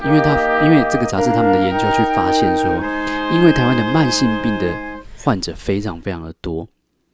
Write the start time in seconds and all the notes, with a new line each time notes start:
0.00 D#3 A#3 G4 D#5
1.12 A#3 D4 A#4 F5
1.67 D#4 G5
2.22 D#3
2.79 G#3 C5 G#5